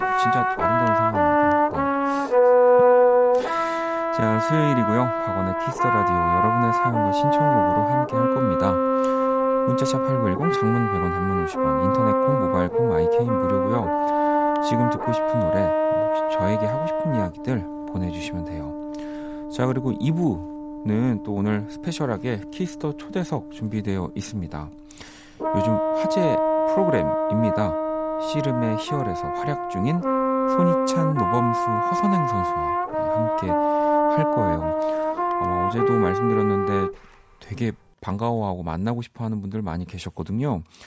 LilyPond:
\new Staff \with { instrumentName = "trombone" } { \time 4/4 \tempo 4 = 52 fis'8 e'8 d'8 cis'8 b4 e'4~ | e'4 f'4 d'4 c'4~ | c'4 g'4 c'4 ais8 c'8 | d'4 dis'2 d'4~ |
d'1~ | d'2 dis'2~ | dis'4 f'4 c'4 f'4~ | f'8 dis'8 d'4 dis'8 f'8 g'4 | }